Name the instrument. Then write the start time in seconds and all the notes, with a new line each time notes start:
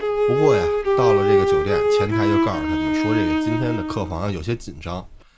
violin
0.00 G#4
0.85 G4
1.67 G#4
2.10 E4
2.51 D#4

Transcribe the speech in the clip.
不过呀到了这个酒店，前台就告诉他们说这个今天的客房有些紧张，